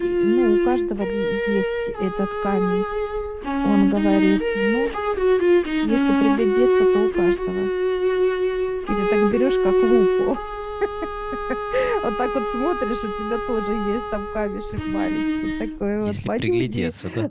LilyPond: \new Staff \with { instrumentName = "viola" } { \time 4/4 \tempo 4 = 122 f'2 ais'2 | gis'2. cis'4 | dis'4 ais'4 gis'8 fis'8 f'8 dis'8 | cis'4 fis'4. f'8 fis'4~ |
fis'2 gis'4 fis'4~ | fis'4 gis'2.~ | gis'1~ | gis'2 dis'2 | }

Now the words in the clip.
ну, у каждого ли есть этот камень? Он говорит, ну, если приглядеться, то у каждого. И ты так берешь как лупу. Вот так вот смотришь, у тебя тоже есть там камешек маленький такой вот. Приглядеться, да?